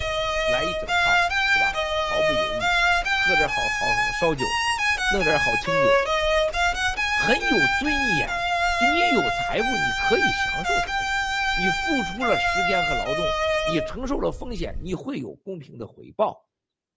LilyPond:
\new Staff \with { instrumentName = "violin" } { \time 4/4 \tempo 4 = 138 dis''2 f''4 g''4 | dis''2 f''4 g''4 | gis''2 ais''4 gis''8 fis''8 | gis''4 cis''4 dis''4 f''8 fis''8 |
gis''4 g''4 gis''4 f''4~ | f''2 g''2~ | g''8 f''8 g''2. | f''2 dis''2 | }